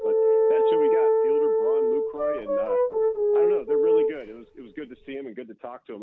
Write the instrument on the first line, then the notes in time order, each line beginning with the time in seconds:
horn
0.00 A4
2.16 D5
2.45 C#5
2.66 B4
2.92 A4
3.14 G#4
3.67 A4